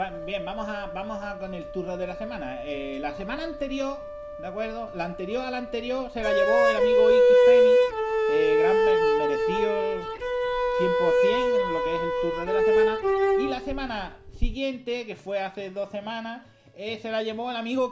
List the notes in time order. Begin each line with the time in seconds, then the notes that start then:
0.00 D5
6.23 C#5
6.78 B4
7.90 A4
10.20 B4
12.45 A4
13.01 G4